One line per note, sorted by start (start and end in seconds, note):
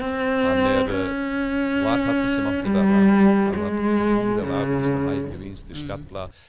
0.00 0.88 C4
0.90 2.64 C#4
2.64 3.52 G3
3.55 4.41 G#3
4.41 5.29 C#3